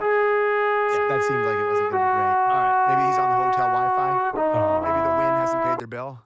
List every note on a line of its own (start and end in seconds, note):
0.00 1.92 G#4
1.92 4.34 F#4
4.36 4.82 D#4
4.82 5.78 E4